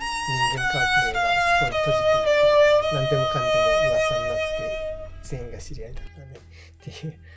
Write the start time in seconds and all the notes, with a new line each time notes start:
0.00 A#5
0.57 F#5
1.14 F5
1.71 D#5
2.25 D5
2.82 D#5